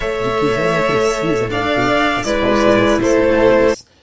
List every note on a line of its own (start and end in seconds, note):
0.00 1.49 A3
0.00 2.24 A4
0.00 1.49 C#5
0.00 1.49 E5
1.49 2.24 D4
1.49 2.25 D5
1.49 2.23 F5
2.23 2.99 G#3
2.23 3.74 E4
2.23 3.01 B4
2.23 2.98 D5
3.01 3.74 A3
3.01 3.74 A4
3.01 3.74 C5